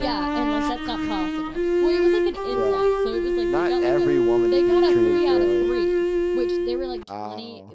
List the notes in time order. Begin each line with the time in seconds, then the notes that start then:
0.00 D4
0.75 D#4
1.54 F4
2.35 G4
3.12 F4